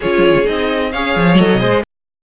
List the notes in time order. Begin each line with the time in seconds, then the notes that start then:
0.00 C#4 F4 G#4 C#5
0.44 C4 D#4 D#5
0.92 C#4 G#4 C#5 F5
1.16 F3
1.37 F#3 A4 D#5
1.59 G#3 G#4 C5